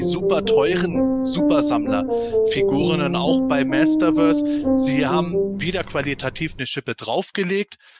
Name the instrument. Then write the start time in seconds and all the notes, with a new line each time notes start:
tuba
0.00 F3
0.20 G3
0.45 A3
0.67 F3
0.93 C4
1.36 D4
1.85 C4
2.07 A#3
2.30 A3
2.55 G3
2.79 F3
3.25 C4
3.69 D#4
4.15 D4
4.63 C4
5.08 F3
5.31 G3